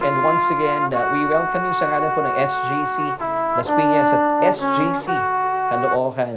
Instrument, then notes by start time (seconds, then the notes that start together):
trombone
0.00 F4
0.92 F#4
3.19 E4
3.66 D4
4.58 C#4
5.07 F#4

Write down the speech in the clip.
And once again, uh, we welcome you sa ngalan po ng SGC Las Piñas at SGC Caloocan.